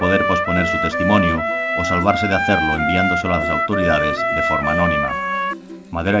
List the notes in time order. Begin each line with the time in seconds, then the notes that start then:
0.00 D5
0.45 E5
0.91 D5
1.37 E5
2.09 F5
2.31 G5
2.78 F5
3.24 E5
3.71 D5
4.17 E5
4.62 D5
5.08 C#5